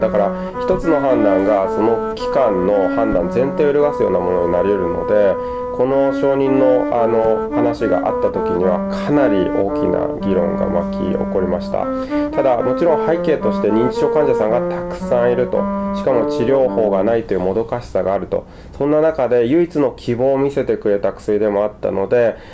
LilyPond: \new Staff \with { instrumentName = "bassoon" } { \time 4/4 \tempo 4 = 112 fis4 b8 cis'8 d'4 a4 | b4 cis'4 fis4 b4~ | b2. cis'4 | d'4 a4 d'8 cis'8 b8 a8 |
g4 d'4 d4 g4~ | g2 c'8 d'8 dis'8 c'8 | a8 f8 g8 a8 ais4 f4 | fis4 g4 d4 g,4 | }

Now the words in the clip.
だから一つの判断がその機関の判断全体を揺るがすようなものになり得るのでこの承認のあの話があった時にはかなり大きな議論が巻き起こりました。ただもちろん背景として認知症患者さんがたくさんいると。しかも治療法がないというもどかしさがあるとそんな中で唯一の希望を見せてくれた薬でもあったので